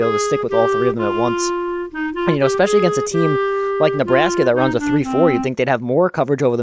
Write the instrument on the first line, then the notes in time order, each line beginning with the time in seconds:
clarinet
0.00 G#4
0.48 G4
0.95 F4
1.91 D#4
2.13 F4
2.38 G4
2.63 G#4
3.10 G4
4.03 F4
4.52 D#4
4.77 D4
5.01 C4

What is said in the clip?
be able to stick with all three of them at once. And, you know, especially against a team like Nebraska that runs a 3 4, you'd think they'd have more coverage over the